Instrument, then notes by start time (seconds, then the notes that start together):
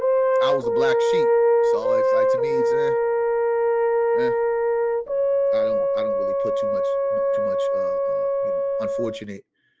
horn
0.00 C5
0.62 A#4
1.81 C5
2.38 A#4
5.06 C#5